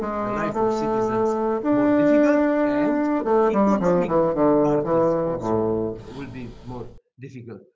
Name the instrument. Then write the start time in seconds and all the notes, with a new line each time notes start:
bassoon
0.00 G#3
0.53 A3
1.62 D4
3.24 A3
3.52 G3
3.79 F3
4.07 E3
4.34 D3
4.83 E3
5.39 A2